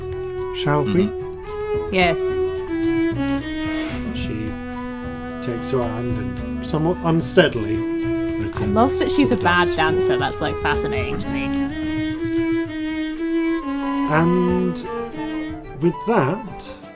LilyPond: \new Staff \with { instrumentName = "viola" } { \time 4/4 \tempo 4 = 123 fis'2. gis'4 | fis'4. e'4 cis'8 dis'4 | b1~ | b2.~ b8 e'8~ |
e'4. fis'2 f'8 | fis'4 gis'2 cis'4 | dis'4 e'4 dis'4 e'4 | cis'4 b4. ais8 dis'4 | }